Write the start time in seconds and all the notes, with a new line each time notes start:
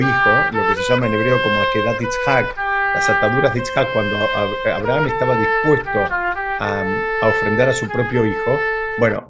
0.01 G4
0.53 A4
0.76 B4
1.01 C5
2.02 B4
2.56 G4
3.57 C5
4.84 A#4
5.07 A4
5.85 G4
6.09 F4
6.34 G4
6.63 A4
7.88 G#4
8.12 A4